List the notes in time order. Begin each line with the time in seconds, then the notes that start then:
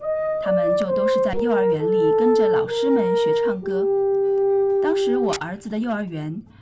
0.00 D#5
0.45 D5
0.87 C5
1.34 A#4
1.78 A4
2.67 A#4
3.62 G4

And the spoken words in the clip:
他们就都是在幼儿园里跟着老师们学唱歌。当时我儿子的幼儿园